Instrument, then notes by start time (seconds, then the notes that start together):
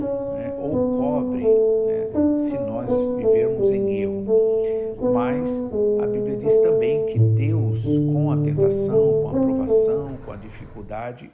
tuba
0.00 C#4
0.72 B3
1.41 A3
2.14 D4
2.49 C#4
2.87 B3
3.22 A3
3.57 G3
4.26 A3
5.01 B3
5.71 G#3
6.43 A3
7.14 A2
7.83 D3
8.56 G3
8.91 A3
9.31 C4
9.67 A3